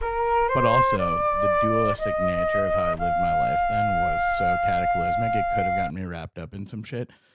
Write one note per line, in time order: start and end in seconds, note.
0.01 0.48 A#4
0.48 0.97 C5
0.98 1.96 D5
1.98 2.96 D#5
2.98 5.90 F5